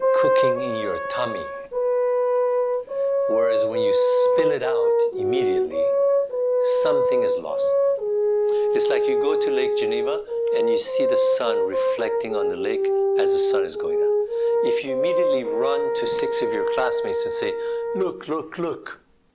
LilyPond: \new Staff \with { instrumentName = "horn" } { \time 4/4 \tempo 4 = 105 c''4 cis''2 b'4~ | b'4 cis''4. b'4. | ais'4 fis'4 cis''4 b'4~ | b'4 cis''4 gis'2~ |
gis'2 ais'4 c''4 | ais'8 c''8 ais'8 gis'8 g'2 | gis'4 ais'4 c''4 ais'4~ | ais'1 | }